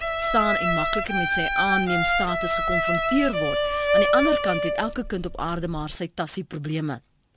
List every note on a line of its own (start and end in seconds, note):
0.00 1.07 E5
1.08 1.86 G5
1.86 2.26 F5
2.27 3.33 E5
3.33 4.93 D5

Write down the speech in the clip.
staan en makliker met sy aanneem status gekonfronteer word. Aan die ander kant het elke kind op aarde maar sy tassie probleme.